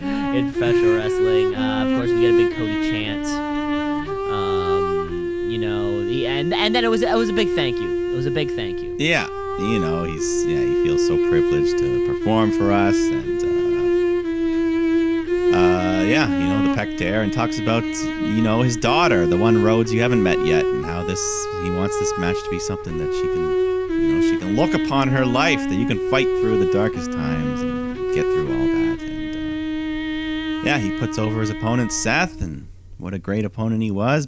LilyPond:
\new Staff \with { instrumentName = "viola" } { \time 4/4 \tempo 4 = 59 cis'8 f'8 fis'8 c'8 f'8 dis'8 d'4 | g'4 f'2.~ | f'4 g'4 f'2 | e'4 f'4 e'4 f'8 dis'8 |
cis'8 dis'2 f'4 fis'8~ | fis'8 gis'2 fis'4 e'8 | dis'8 cis'4 fis'4 b4 fis'8 | e'8 dis'2.~ dis'8 | }